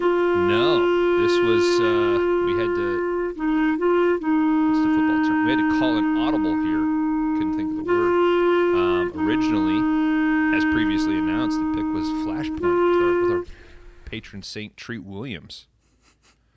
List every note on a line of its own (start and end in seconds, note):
0.00 3.35 F4
3.35 3.77 D#4
3.77 4.19 F4
4.19 7.85 D#4
7.85 9.11 F4
9.14 12.60 D#4
12.60 13.44 F4